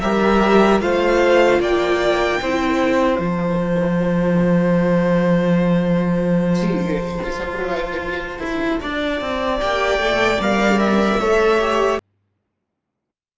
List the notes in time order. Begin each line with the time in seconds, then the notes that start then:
0.00 G3 G4 A#4 E5
0.80 A3 F4 C5 F5
1.59 A#3 D5 G5
2.41 C4 E4 C5
3.18 F3 F4 A5
7.24 F4
8.39 E4
8.80 D4 D5
9.21 C4
9.60 A#3 G4 G5
9.98 A3 A4
10.40 G3 A#4 F5
10.79 E5
11.19 A3 A4 C#5
11.60 G4